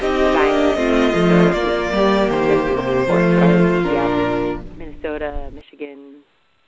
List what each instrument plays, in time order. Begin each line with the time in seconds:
0.00 cello C4, viola D#4, violin G4 D#5
0.39 cello A#3, viola D4
0.75 cello A3, viola C4, violin F4
1.13 cello F3, viola A3
1.52 cello A#3, viola A#3, violin D5
1.91 cello G3, violin G4
2.30 cello D#3, violin C5
2.69 cello C3
3.07 cello F3, viola A3, violin F4
3.82 cello A#2, viola D4, violin A#4